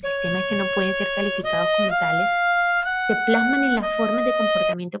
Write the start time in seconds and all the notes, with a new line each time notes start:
0.03 C#5
1.43 D#5
1.90 F5
2.84 F#5
3.81 D#5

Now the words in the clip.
sistemas que no pueden ser calificados como tales, se plasman en las formas de comportamiento